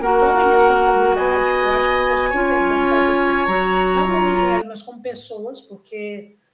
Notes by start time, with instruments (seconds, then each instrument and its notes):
0.00 bassoon A#3, clarinet F#4, oboe A#4, flute F#5
1.15 bassoon B3, oboe D#5, flute G#5
2.29 bassoon C#4, clarinet F4, oboe C#5
3.46 bassoon F#3, clarinet F#4, flute A#5
4.05 clarinet F4